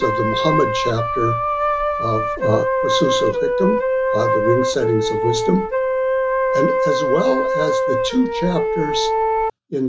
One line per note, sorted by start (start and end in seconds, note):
0.00 0.93 C5
0.96 2.39 D5
2.40 3.32 C5
3.32 3.80 B4
3.80 4.75 C5
4.78 5.71 A4
5.71 8.09 C5
8.09 8.55 A#4
8.55 9.50 A4